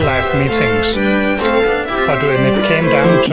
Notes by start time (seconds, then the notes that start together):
0.00 C4 G4 C5 E5
0.25 B3
0.46 A3 A4 F5
0.91 G3 D4 B4 G5
1.38 A3 C4 A4 F5
1.63 B3 D4
1.84 E4 G4 E5
1.92 C4 F4
2.08 G4 C5
2.34 G3 D5
2.58 F4 B4
2.80 A3 E4 C5
3.04 G4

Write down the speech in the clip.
life meetings. But when it came down mm-hmm.